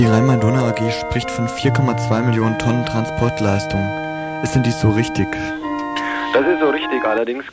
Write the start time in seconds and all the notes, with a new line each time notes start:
0.00 A3 F4 C5 F5
0.38 D#4
0.80 A#3 A#4
1.21 C4
1.61 A#2 D4
2.40 D#3 D#4 G5
4.81 D#4
5.61 D4 F4 A#5
6.40 D#4 G5
6.80 F4 G#5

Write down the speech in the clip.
Die Rhein-Main-Donau AG spricht von 4,2 Millionen Tonnen Transportleistung. Ist denn dies so richtig? Das ist so richtig. Allerdings